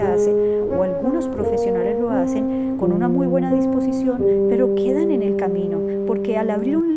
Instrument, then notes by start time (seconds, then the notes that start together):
tuba
0.00 G#3
0.69 C#4
1.02 C4
1.41 A#3
2.08 C4
2.81 F3
3.49 C4
4.19 G3